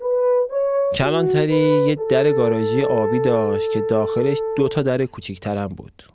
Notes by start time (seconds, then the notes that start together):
0.00 B4
0.49 C#5
1.01 F#4
1.48 B4
1.97 A4